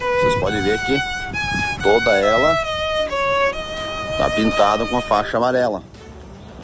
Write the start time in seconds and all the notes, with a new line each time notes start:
0.00 B4
0.46 F#5
1.33 G#5
1.79 F#5
2.22 E5
2.64 D#5
3.09 C#5
3.53 D#5